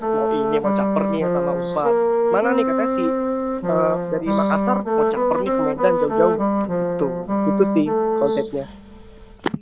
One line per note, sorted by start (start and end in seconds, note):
0.00 0.61 A3
0.62 1.19 G3
1.19 1.80 F3
1.82 2.40 A#3
2.40 3.61 C4
3.61 4.22 F3
4.25 4.84 G3
4.84 5.13 A3
5.13 5.44 B3
5.45 5.75 C4
5.77 6.07 B3
6.08 6.37 A3
6.37 6.67 G3
6.67 7.26 F3
7.26 7.84 G3
7.84 8.45 A3